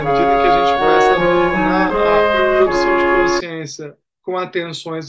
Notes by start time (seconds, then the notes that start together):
0.00 C#3 G#4 C#5 F5
0.76 D#3 F#4 F#5
1.16 F3 F4 G#5
1.52 F#3 D#4
1.88 G#3 G#4 C5 D#5
2.32 F#4
2.65 C#3 F4 G#4 C#5